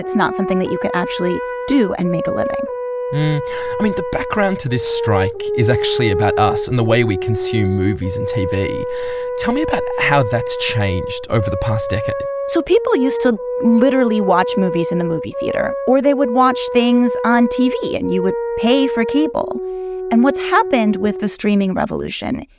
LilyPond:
\new Staff \with { instrumentName = "horn" } { \time 4/4 \tempo 4 = 90 fis'4 b'2 cis''4 | b'2. ais'4 | gis'2 fis'2 | b'1~ |
b'4 cis''2 ais'4 | b'2. cis''4 | b'2. ais'4~ | ais'4 fis'2. | }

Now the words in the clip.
it's not something that you can actually do and make a living. Mm. I mean, the background to this strike is actually about us and the way we consume movies and TV. Tell me about how that's changed over the past decade. So people used to literally watch movies in the movie theater, or they would watch things on TV and you would pay for cable. And what's happened with the streaming revolution